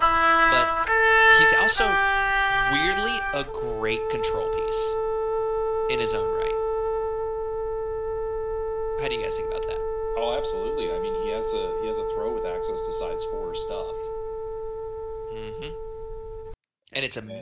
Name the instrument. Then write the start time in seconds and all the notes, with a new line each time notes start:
oboe
0.00 E4
0.87 A4
1.75 G4
3.47 A4